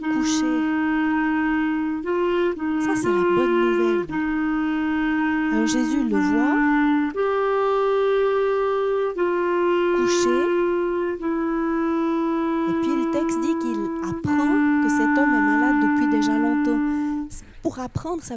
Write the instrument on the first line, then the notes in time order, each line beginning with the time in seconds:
clarinet
0.00 D#4
2.03 F4
2.56 D#4
3.02 F4
4.09 D#4
6.10 D4
7.14 G4
9.15 F4
11.19 E4
14.23 D4